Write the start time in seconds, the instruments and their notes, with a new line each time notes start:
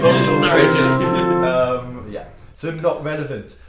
0.00 tuba C3, trombone G3, horn E4, trumpet C5
0.25 tuba D3, horn F4
0.49 tuba E3, trombone C4, horn G4, trumpet A#4
0.76 tuba C3, horn E4
1.02 tuba F3, horn F4, trumpet A4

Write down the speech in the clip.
Lost all the Sorry, games. Um, yeah, so not relevant.